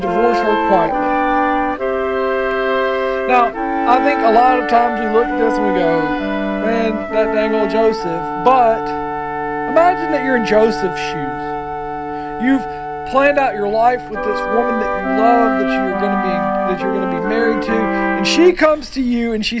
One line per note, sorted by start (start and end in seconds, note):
0.00 0.88 A3
0.00 0.45 F4
0.00 0.88 C5
0.00 0.44 F5
0.45 0.89 E4
0.45 0.87 A5
0.87 1.76 B3
0.87 1.77 D4
0.87 1.79 D5
0.87 1.75 G5
1.77 3.53 C4
1.77 3.53 G4
1.77 3.52 C5
1.77 3.54 E5
3.52 4.44 C#4
3.52 4.41 E4
3.52 5.29 A4
3.52 4.42 G5
4.42 7.07 D4
4.42 5.29 D4
4.42 6.18 F#5
5.29 6.17 B3
5.29 7.06 B4
6.18 7.06 G3
6.18 7.95 E5
7.07 7.95 A3
7.07 7.93 C#4
7.07 14.12 A4
7.93 14.13 D3
7.93 14.99 D4
7.93 14.13 F#5
14.12 15.02 B3
14.12 17.21 G4
14.12 15.01 D5
15.02 15.89 C4
15.02 15.90 C4
15.02 15.89 E5
15.89 16.78 G3
15.89 16.77 B3
15.89 16.77 D5
16.77 17.66 A3
16.77 17.21 C4
16.77 18.55 C5
17.22 17.66 D4
17.22 17.66 F#4
17.66 18.55 G3
17.66 18.54 E4
17.66 18.54 G4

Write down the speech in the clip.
divorce her quietly. Now, I think a lot of times we look at this and we go, man, that dang old Joseph. But imagine that you're in Joseph's shoes. You've planned out your life with this woman that you love that you're going to be that you're going to be married to and she comes to you and she